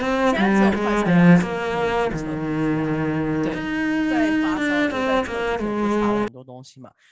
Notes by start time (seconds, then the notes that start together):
0.00 C4
0.37 G3
0.74 G#3
1.06 F3
1.41 A#3
2.12 D#3
3.53 D#4
4.56 D4
4.90 C4
5.26 A#3
5.59 G#3